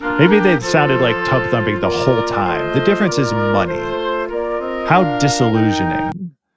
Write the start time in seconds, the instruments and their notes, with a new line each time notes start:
0.00 bassoon A#3, clarinet D4, oboe F4, flute A#4
0.29 oboe G4
0.60 bassoon F3, clarinet F4, oboe A4, flute C5
1.81 bassoon A#3, oboe A#4, flute D5
2.44 bassoon A3, oboe C5, flute D#5
3.05 bassoon A#3, oboe A#4, flute D5
3.66 bassoon A3, flute C5, oboe C5
4.28 bassoon A#3, oboe A#4, flute D5
4.59 bassoon C4, flute D#5
4.90 bassoon D4, flute F5
5.52 bassoon D#4, clarinet D#4, flute G5